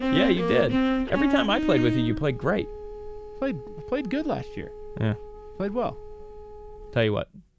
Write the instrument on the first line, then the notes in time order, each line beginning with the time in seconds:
viola
0.00 C4
0.38 A#3
0.69 C4
1.13 C#4
1.48 D#4
2.21 G#4